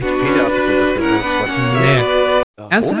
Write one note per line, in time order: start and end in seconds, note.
0.01 0.25 B3
0.01 0.50 D4
0.01 0.50 F#4
0.01 1.01 B4
0.25 0.46 C#4
0.46 0.95 D4
0.46 0.97 F#4
0.46 0.98 B4
0.97 1.20 C#4
0.97 1.22 E4
0.97 1.21 A#4
0.97 1.74 F#5
1.20 1.45 B3
1.20 1.45 D4
1.20 1.46 B4
1.45 1.97 A#3
1.45 1.69 C#4
1.45 1.96 C#5
1.74 2.43 F#4
1.74 1.97 E5
1.96 2.43 B3
1.96 2.43 B4
1.96 2.43 D5